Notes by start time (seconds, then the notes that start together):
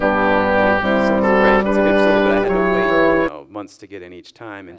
0.00 G2 B3 D4 G4
0.81 G3 C4 E4
1.22 F#4 A4
1.63 D4 G4 B4
2.48 F#3 E4 C#5
2.87 E3